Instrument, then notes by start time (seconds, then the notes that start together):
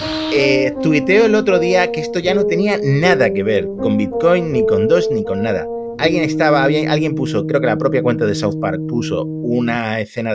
tuba
0.00 D#4
0.38 D4
0.74 C4
1.48 A#3
2.25 G#3
3.02 G3
3.78 C4
4.11 A#3
4.52 A3
5.24 A#3
6.00 D#3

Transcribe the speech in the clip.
Eh, tuiteo el otro día que esto ya no tenía nada que ver con Bitcoin, ni con Doge, ni con nada. Alguien estaba, alguien puso, creo que la propia cuenta de South Park puso una escena